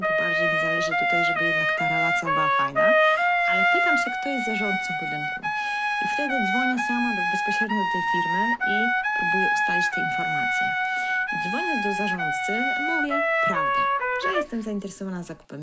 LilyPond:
\new Staff \with { instrumentName = "trumpet" } { \time 4/4 \tempo 4 = 133 dis''2 f''4 dis''4 | f''4 cis''4 dis''4 f''4~ | f''4 fis''2. | gis''2 fis''4 gis''4~ |
gis''4 ais''2 fis''4 | gis''2 fis''2~ | fis''4 gis''2 fis''4~ | fis''4 e''4 cis''4 b'8 cis''16 d''16 | }